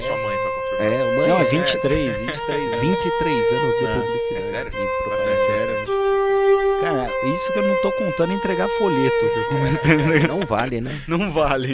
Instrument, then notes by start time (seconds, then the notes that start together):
violin
0.00 C5
2.34 A#4
4.72 C5
5.86 G4
7.06 C5
8.20 A#4